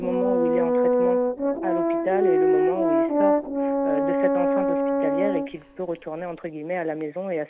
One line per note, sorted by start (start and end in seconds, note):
0.00 1.37 B3
1.37 1.54 C#4
1.55 2.07 E4
2.07 2.74 F#4
2.74 3.08 E4
3.08 3.43 D4
3.45 5.51 C#4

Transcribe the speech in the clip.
moment où il est en traitement à l'hôpital et le moment où il sort euh, de cette enceinte hospitalière et qu'il peut retourner entre guillemets à la maison et à